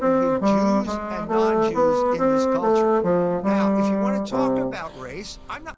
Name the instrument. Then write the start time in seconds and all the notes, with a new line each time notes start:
bassoon
0.00 C4
0.40 G3
0.86 G#3
1.27 A3
1.74 B3
2.17 C4
2.60 A3
3.03 F3
3.42 G3
4.30 C3